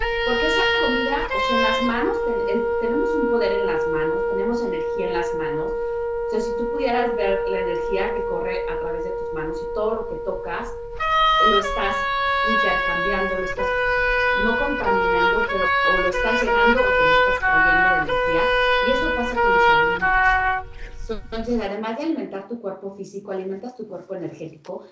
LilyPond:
\new Staff \with { instrumentName = "oboe" } { \time 4/4 \tempo 4 = 93 ais'2 c''4 ais'4~ | ais'1~ | ais'1~ | ais'1~ |
ais'4 dis''4 cis''2~ | cis''4 b'2 ais'4 | cis''4 b'8 ais'8 b'4 fis'4 | b'2 ais'4 fis'4 | }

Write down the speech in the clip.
porque esa comida, o sea, en las manos, tenemos un poder en las manos, tenemos energía en las manos, o sea, si tú pudieras ver la energía que corre a través de tus manos y todo lo que tocas, lo estás intercambiando, lo estás no contaminando, pero o lo estás llenando o te lo estás trayendo de energía. Y eso pasa con los alimentos. Entonces, además de alimentar tu cuerpo físico, alimentas tu cuerpo energético.